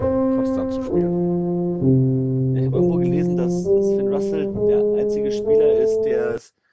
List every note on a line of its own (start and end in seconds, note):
0.00 0.90 C4
0.91 1.81 F3
1.81 2.71 C3
2.75 3.64 F3
3.64 4.55 G3
4.55 5.44 G#3
5.44 6.35 A3